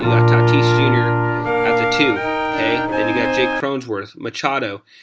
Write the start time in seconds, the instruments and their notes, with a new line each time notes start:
0.00 double bass A#2, saxophone D4, clarinet F4, trumpet A#4
1.44 double bass A#3, clarinet A#4, trumpet F5
2.15 double bass D#4, saxophone D#4, trumpet G5
2.52 double bass D4
2.89 double bass C4, clarinet C5, trumpet G#5